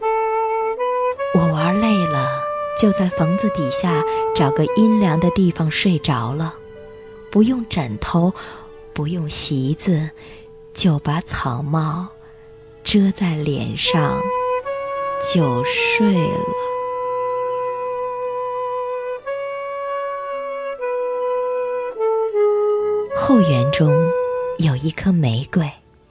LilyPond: \new Staff \with { instrumentName = "saxophone" } { \time 4/4 \tempo 4 = 78 a'4 b'8 cis''8 d''2 | cis''4 a'4 b'4 a'4~ | a'1~ | a'1~ |
a'2 b'4 cis''4 | b'8 ais'8 b'2.~ | b'4 cis''2 b'4~ | b'8 a'8 gis'4 cis''4 b'4 | }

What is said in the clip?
我玩累了，就在房子底下找个阴凉的地方睡着了，不用枕头，不用席子，就把草帽遮在脸上，就睡了。后园中有一棵玫瑰。